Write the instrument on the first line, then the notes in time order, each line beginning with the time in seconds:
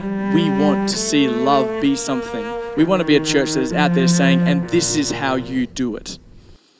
cello
0.00 G3
0.94 A3
1.85 A#3
2.82 D#3
3.70 F3
4.62 A#2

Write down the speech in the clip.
we want to see love be something. We want to be a church that is out there saying, and this is how you do it.